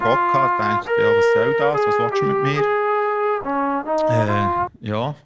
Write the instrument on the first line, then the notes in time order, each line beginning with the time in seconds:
trombone
0.00 F4
0.86 A#4
1.73 G#4
2.11 G4
2.55 G#4
3.43 C#4
3.85 D#4
4.27 F4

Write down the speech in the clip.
Gott gehabt, dachte, ja, was soll das, was willst du mit mir? Äh, ja,